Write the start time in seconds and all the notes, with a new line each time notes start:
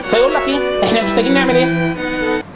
0.00 A#3 F#4 C#5 F#5
0.29 E5
0.49 B3 B4 D5
0.76 A3
0.97 G3 E4 E5
1.22 F#3 F#5
1.48 E3 G5
1.95 B3 D#4 F#5
2.19 A4